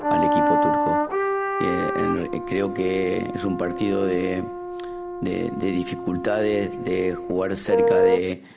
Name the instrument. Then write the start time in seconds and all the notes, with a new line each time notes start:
trombone
0.00 D4
1.11 G4
2.18 F4
7.67 A#3